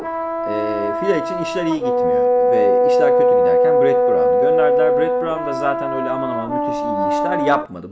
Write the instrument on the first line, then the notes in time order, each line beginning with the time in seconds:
trombone
0.00 E4
1.76 B3
5.31 E4
6.47 D4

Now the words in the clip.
e, Fila için işler iyi gitmiyor ve işler kötü giderken Brett Brown'u gönderdiler. Brett Brown da zaten öyle aman aman müthiş iyi işler yapmadı.